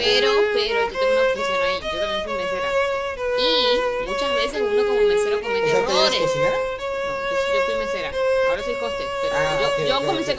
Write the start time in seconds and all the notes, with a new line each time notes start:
0.03 G#4
0.67 A#4
0.93 C5
1.35 C#5
1.81 D#5
2.26 C#5
3.16 B4
4.05 C#5
4.53 G#4
5.42 A#4
5.88 C5
6.78 C#5
8.12 C5
8.57 C#5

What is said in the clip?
Pero, pero yo tengo una objeción ahí. Yo también fui mesera. Y muchas veces uno como mesero comete o sea, ¿te eres errores. cocinera? No, yo, yo fui mesera. Ahora soy hostess, pero Ah, yo, ok, yo ok, comencé ok.